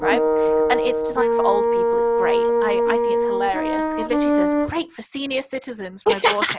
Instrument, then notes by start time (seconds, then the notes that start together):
bassoon
0.00 D#3
1.14 A#3
3.53 D#4
4.09 D4